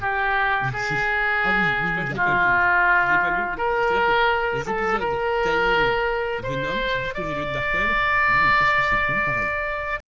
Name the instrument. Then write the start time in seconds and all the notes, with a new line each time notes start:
oboe
0.00 G4
0.72 G#4
2.16 F4
3.57 A#4
4.65 A4
4.99 A#4
6.43 C5
7.14 D5